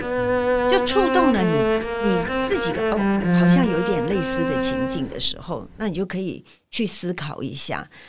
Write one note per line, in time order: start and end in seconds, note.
0.00 0.89 B3
0.89 1.35 C4
1.36 1.81 A3
1.81 2.27 A#3
2.28 2.50 C4
2.52 2.75 A#3
2.75 2.96 A3
2.96 3.19 G3
3.24 3.63 F3
3.63 4.09 A#3
4.13 5.05 C4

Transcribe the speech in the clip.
嗯，就触动了你，你自己的哦。好像有一点类似的情境的时候，那你就可以去思考一下。